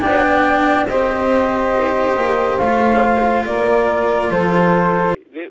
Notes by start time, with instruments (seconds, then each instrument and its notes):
0.00 double bass B3, cello D4, saxophone D5, flute G5
0.87 double bass C4, cello G4, saxophone C5, flute D#5
2.16 double bass A#3
2.57 double bass A3, flute F5
2.64 cello F4
3.45 double bass A#3, saxophone A#4, flute D5
4.29 double bass F3, saxophone A4, flute C5